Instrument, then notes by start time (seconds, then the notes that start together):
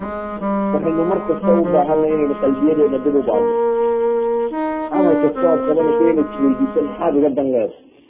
bassoon
0.00 G#3
0.39 G3
0.81 G#3
1.41 G3
1.63 F3
1.86 D#3
2.08 G#3
3.31 A#3
4.50 D#4
4.91 D4
5.34 C4
5.77 A#3
6.14 G#3